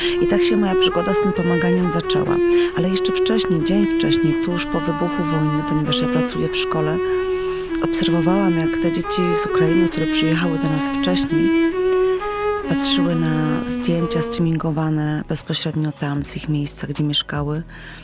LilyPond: \new Staff \with { instrumentName = "viola" } { \time 4/4 \tempo 4 = 133 f'4. fis'8 gis'4 ais'4 | gis'8 fis'8 f'4 fis'2 | e'2 d'2~ | d'4 b4 fis'2~ |
fis'4 e'2. | gis'4 fis'8 e'8 dis'4 cis'4~ | cis'4 e'4 fis'4 gis'4 | cis'4 b2 ais4 | }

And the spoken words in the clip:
I tak się moja przygoda z tym pomaganiem zaczęła. Ale jeszcze wcześniej, dzień wcześniej, tuż po wybuchu wojny, ponieważ ja pracuję w szkole, obserwowałam, jak te dzieci z Ukrainy, które przyjechały do nas wcześniej, patrzyły na zdjęcia streamingowane bezpośrednio tam, z ich miejsca, gdzie mieszkały.